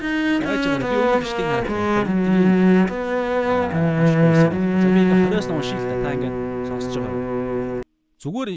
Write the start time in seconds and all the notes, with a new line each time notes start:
0.00 D#4
0.44 C#4
0.81 B3
1.21 A#3
1.67 G#3
2.05 F#3
2.88 B3
3.72 E3
4.51 F#3
5.36 B2